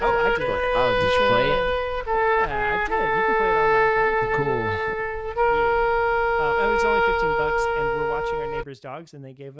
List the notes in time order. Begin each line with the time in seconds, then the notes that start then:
0.00 A#4
0.39 B4
2.05 A4
2.50 G#4
2.90 A4
5.35 A#4